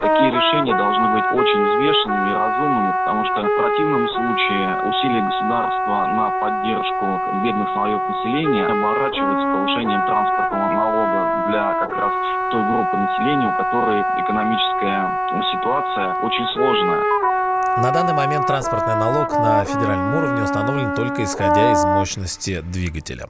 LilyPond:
\new Staff \with { instrumentName = "trombone" } { \time 4/4 \tempo 4 = 87 dis'8 e'8 fis'4 gis'4 fis'4~ | fis'4 gis'4 fis'2~ | fis'1~ | fis'16 gis'4 cis'4 fis'4 e'8.~ |
e'4~ e'16 fis'2~ fis'8.~ | fis'1 | gis'4 fis'2 e'4 | d'8 cis'2~ cis'8 d'4 | }